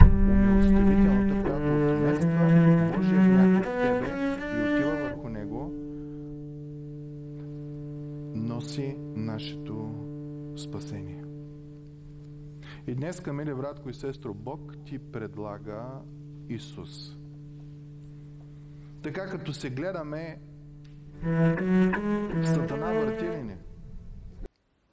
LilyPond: \new Staff \with { instrumentName = "cello" } { \time 4/4 \tempo 4 = 82 g2 d4 e4 | fis4 b8 cis'8 d'4 d4~ | d1~ | d1~ |
d1~ | d1~ | d1~ | d4 e8 fis8 gis8 e8 a4 | }